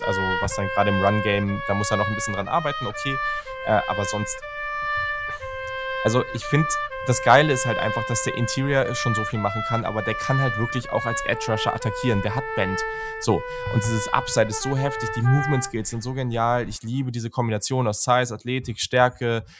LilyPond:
\new Staff \with { instrumentName = "oboe" } { \time 4/4 \tempo 4 = 122 ais'4 c''2 cis''4~ | cis''4 dis''4 d''4 c''4~ | c''4 d''2 c''4~ | c''4 d''4 c''2~ |
c''2 d''4 e''4 | d''2 cis''4 a'4 | b'4 a'2 b'4~ | b'4. a'16 g'16 a'4 g'4 | }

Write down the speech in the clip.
also was dann gerade im Run-Game, da muss er noch ein bisschen dran arbeiten, okay, äh, aber sonst, also ich finde das Geile ist halt einfach, dass der Interior schon so viel machen kann, aber der kann halt wirklich auch als Edge Rusher attackieren. Der hat Bend. So. Und dieses Upside ist so heftig. Die Movement Skills sind so genial. Ich liebe diese Kombination aus Size, Athletik, Stärke.